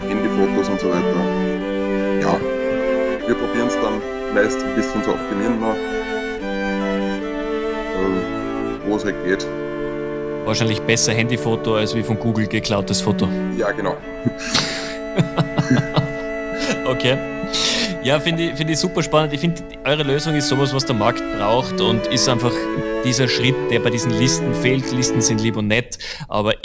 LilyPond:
<<
  \new Staff \with { instrumentName = "violin" } { \time 4/4 \tempo 4 = 75 d''2 b'4 c''4 | d''4 e''2 fis''4 | g''8 e''16 g''16 e''2 d''4~ | d''1~ |
d''4. e''2~ e''8~ | e''1~ | e''4 fis''4 e''4 d''4 | cis''4 b'2 a'4 | }
  \new Staff \with { instrumentName = "violin" } { \time 4/4 g'4 a'4 g'4. fis'8 | g'2. a'4 | b'4 a'4. g'8 f'4~ | f'2 fis'2 |
a'1~ | a'1~ | a'2.~ a'8 b'8~ | b'8 a'4. gis'4 e'4 | }
  \new Staff \with { instrumentName = "viola" } { \time 4/4 b4 a8 d'4. c'4 | d'4 c'2. | d'2 cis'4 a4~ | a1~ |
a8 d'4 cis'2~ cis'8~ | cis'1~ | cis'4 d'4 e'4 fis'8 e'8~ | e'4 fis'4 e'8 d'8 cis'4 | }
  \new Staff \with { instrumentName = "cello" } { \time 4/4 g4 fis4 g4 a4 | b4 c'4. b8 a4 | g4 a4 a,4 d4~ | d1 |
fis4 d8 a2~ a8~ | a1~ | a4 d'4 cis'4 fis8 gis8 | a4 d4 e4 a,4 | }
>>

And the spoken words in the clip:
Handyfotos und so weiter. Ja, ja. wir probieren es dann meist ein bisschen zu optimieren noch, äh, wo es halt geht. Wahrscheinlich besser Handyfoto als wie von Google geklautes Foto. Ja, genau. Okay. Ja, finde ich, find ich super spannend. Ich finde, eure Lösung ist sowas, was der Markt braucht und ist einfach dieser Schritt, der bei diesen Listen fehlt. Listen sind lieb und nett, aber